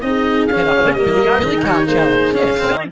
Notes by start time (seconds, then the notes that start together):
0.00 C4 D#4 D#5
0.07 G#4
0.46 C#4 F5
0.92 G3 A#3 A#4 D#5
1.40 D#3 D#4 G#4
1.62 G4 C#5
1.86 A#3 G#4 C5
2.31 C#4 F5
2.58 C4